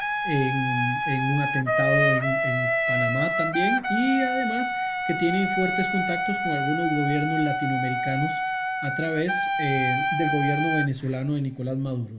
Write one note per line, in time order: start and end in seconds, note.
0.00 1.64 G#5
1.66 2.20 D#5
2.20 3.53 E5
3.53 3.80 G5
3.83 9.27 F#5
9.27 10.90 G5